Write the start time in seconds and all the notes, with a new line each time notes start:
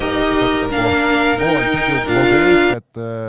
0.00 D#4 G4 A#4 D#5
0.69 A#3 D4 F5
1.37 D#4 G5
2.06 D4 F4 F5